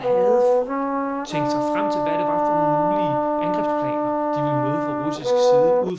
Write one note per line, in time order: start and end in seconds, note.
0.00 0.65 B3
0.66 1.29 C#4
1.29 5.20 D4
5.21 5.86 B3